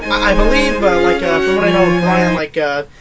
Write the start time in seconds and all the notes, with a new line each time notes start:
0.00 G#3 D#4 C5 G#5
0.79 C#4 F4 G#4 F5
1.21 F#4 C#5 F#5
1.58 F3 F4 G#5
2.00 D#4 C5